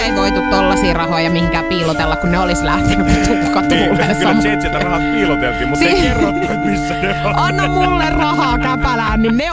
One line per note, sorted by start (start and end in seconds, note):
0.00 0.97 B3
0.00 0.95 D4
0.00 0.96 B4
0.00 0.94 G5
0.95 1.89 C#4
0.95 1.88 E4
0.95 9.40 A4
0.95 1.89 E5
1.89 3.77 D4
1.89 9.40 D4
1.89 9.40 F5
3.77 9.40 D3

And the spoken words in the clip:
ei voitu tollasia rahoja mihinkään piilotella, kun ne olisi lähtenyt kun tukka Niin, kyllä Jetsiltä rahat piiloteltiin, mutta ei Si- kerrottu, että missä ne on. Anna mulle rahaa käpälään, niin ne